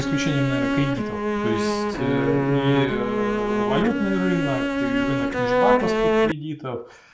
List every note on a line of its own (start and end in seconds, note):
0.00 0.97 C#4
0.97 1.94 G#3
1.97 2.88 C#3
2.88 3.85 G#3
3.87 5.32 C#4
5.33 5.80 B3
5.80 6.29 A3